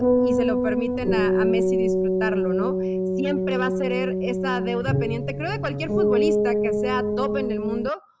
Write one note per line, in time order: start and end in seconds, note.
0.00 1.02 B3
1.06 4.87 F#3
4.88 5.88 C#3
5.88 7.89 G#3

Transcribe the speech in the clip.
y se lo permiten a, Messi disfrutarlo, ¿no? siempre va a ser esa deuda pendiente. Creo que cualquier futbolista que sea top en el mundo,